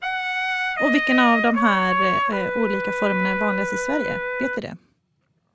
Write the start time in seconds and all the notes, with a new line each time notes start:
0.01 F#5
0.77 D#5
1.54 C#5
2.32 B4